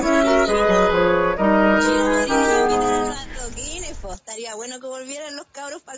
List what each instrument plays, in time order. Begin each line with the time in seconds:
0.00 bassoon C#4, clarinet E4, oboe C#5, flute E5
0.24 clarinet F#4, oboe A#4
0.45 bassoon G#3, clarinet G#4, oboe B4, flute D#5
0.67 bassoon F#3
0.91 bassoon F3, flute C#5
1.37 bassoon G3, clarinet D#4, oboe A#4, flute D#5
1.81 bassoon G#3, flute B4
2.05 oboe G#4
2.25 bassoon D#3, clarinet C#4, oboe G4, flute A#4
2.47 clarinet B3, flute G#4
2.69 bassoon G#2, oboe D#4